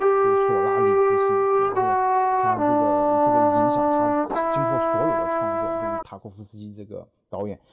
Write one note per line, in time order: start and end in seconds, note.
0.00 1.71 G4
1.75 2.57 F#4
2.57 4.28 D4
4.34 6.03 E4